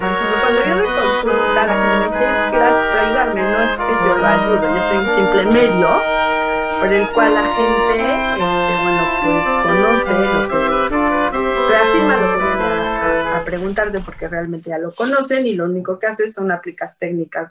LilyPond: <<
  \new Staff \with { instrumentName = "oboe" } { \time 4/4 \tempo 4 = 143 cis''2 dis''4 b'4 | cis''4 b'4 ais'2 | c''4 d''4 dis''4 f''4~ | f''4 g''2.~ |
g''8 gis''8 ais''2 g''4 | a''2. g''4 | f''4 e''4 d''4 e''4~ | e''4 d''4 c''4 b'4 | }
  \new Staff \with { instrumentName = "oboe" } { \time 4/4 ais'2 b'4 dis'4 | ais'4 gis'4 g'2 | gis'4 ais'2 c''4 | ais'1~ |
ais'2 d''4 c''4~ | c''2 d''2 | b'4 c''8 b'8 a'8 b'8 c''4~ | c''4. b'4 a'4 gis'8 | }
  \new Staff \with { instrumentName = "trombone" } { \time 4/4 fis'2. gis'4 | dis'1~ | dis'4 f'4 dis'2 | d'4 dis'2.~ |
dis'4 f'2 e'4 | f'2. g'4~ | g'2 f'4 g'4 | a'4. e'2~ e'8 | }
  \new Staff \with { instrumentName = "bassoon" } { \time 4/4 fis8 gis8 ais8 fis8 b4 ais8 gis8 | g4 gis4 dis2 | gis4. f8 g4 gis4 | ais4 dis2. |
dis'4 d'4 ais4 c'4 | f4 f'8 e'8 d'8 c'8 b4 | g4 c'4 d'4 c'8 b8 | a8 g8 fis8 gis8 a4 e4 | }
>>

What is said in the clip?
Por ejemplo, cuando yo doy consulta, la gente me dice, es que gracias por ayudarme. No es que yo lo ayudo, yo soy un simple medio por el cual la gente, este, bueno, pues conoce lo que, reafirma lo que viene a, a, preguntarte porque realmente ya lo conocen y lo único que haces son aplicas técnicas